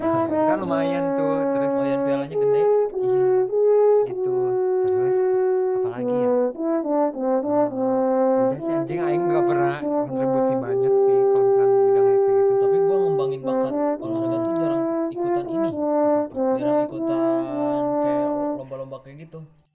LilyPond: \new Staff \with { instrumentName = "horn" } { \time 4/4 \tempo 4 = 103 e'8 dis'8 cis'2. | gis'4 fis'4 gis'4 fis'4~ | fis'2~ fis'16 b4 e'8 d'16~ | d'16 c'8 d'8 c'4. e'8 f'8.~ |
f'8. d'8 c'4 g'4.~ g'16~ | g'2. c'8 d'8 | e'2 f'8 e'8 d'4 | c'8 d'8 e'4 d'2 | }